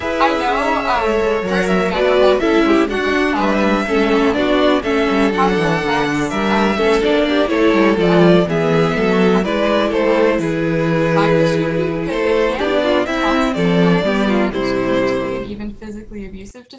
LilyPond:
<<
  \new Staff \with { instrumentName = "violin" } { \time 4/4 \tempo 4 = 124 e''2. fis''8 e''8 | d''4 e''4 fis''4 e''4~ | e''4 d''4 e''4 fis''4~ | fis''4 e''4. d''4 cis''8~ |
cis''8 d''4 e''2 d''8~ | d''8 c''4 b'2~ b'8~ | b'4 c''4 d''4 e''4 | d''2 c''2 | }
  \new Staff \with { instrumentName = "violin" } { \time 4/4 b'4 cis''2. | b'4 a'8 g'8 fis'4 b'4 | a'4 fis'4 a'2~ | a'4 ais'4 a'4 g'8 a'8~ |
a'4. gis'4 a'4 b'8~ | b'8 a'4 gis'2~ gis'8~ | gis'4 a'4 g'8 f'8 e'4 | a'4 g'8 f'8 e'2 | }
  \new Staff \with { instrumentName = "viola" } { \time 4/4 gis'2 a'4 ais'4 | fis'4 e'4 d'2 | cis'4 d'4 cis'4 d'4~ | d'2 cis'8 d'4 e'8~ |
e'8 f'4 b2 e'8~ | e'1~ | e'2 d'4 c'4~ | c'4 b4 g2 | }
  \new Staff \with { instrumentName = "cello" } { \time 4/4 e'4 cis'4 a8 gis8 fis4 | b4 cis'4 d'4 g4 | a4 b4 a8 g8 fis8 e8 | d4 g4 a8 ais4 a8 |
g8 f4 e4 fis4 gis8~ | gis8 a4 e2~ e8~ | e4 a4 b4 c'4 | f4 g4 c2 | }
>>